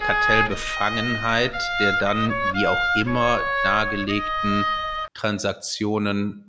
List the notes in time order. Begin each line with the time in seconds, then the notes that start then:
0.00 G#4
0.49 D#5
1.52 F5
2.05 D#5
2.29 C#5
2.53 F5
3.05 C#5
4.07 D#5